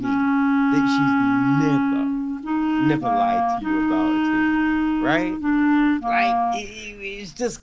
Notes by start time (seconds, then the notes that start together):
0.00 C#4
2.42 D#4
2.99 A#3
3.61 D#4
5.39 D4
5.99 A#3